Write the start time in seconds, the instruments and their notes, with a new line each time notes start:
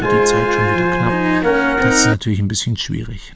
0.00 tuba G#3, cello F4, trumpet C5 G#5
0.71 tuba F3
1.10 cello D#4
1.42 tuba A#3, cello C#4, trumpet A#4 F#5
1.79 tuba C4, cello D#4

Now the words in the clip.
wird die Zeit schon wieder knapp. Das ist natürlich ein bisschen schwierig.